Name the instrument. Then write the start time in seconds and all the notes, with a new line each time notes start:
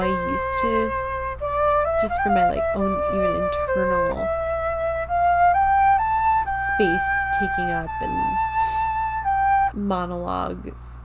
flute
0.00 C5
1.40 D5
1.84 E5
2.09 F5
2.17 G5
2.28 F5
2.54 E5
2.78 D5
3.67 C5
4.15 E5
5.07 F5
5.53 G5
5.98 A5
6.45 G5
7.86 A5
9.23 G5